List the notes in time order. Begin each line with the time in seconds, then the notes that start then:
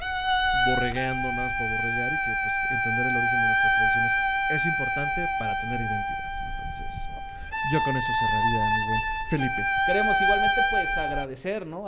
0.00 F#5
0.94 G5
7.51 A5
9.38 G5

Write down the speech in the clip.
borregueando nada más por borreguear y que pues entender el origen de nuestras tradiciones es importante para tener identidad. Entonces, yo con eso cerraría, mi buen Felipe. Queremos igualmente pues agradecer ¿no?